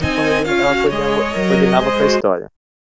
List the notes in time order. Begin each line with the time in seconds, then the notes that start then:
0.00 C4 D#4 D#5 G#5
0.44 C#4 F4 C#5 F5
0.69 F#4
0.90 G#3 G#4 D#5
1.33 F#3 A#4
1.78 G#3 G#4 C5
2.01 F#4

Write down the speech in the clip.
em quando ela coordenava, coordenava pra história.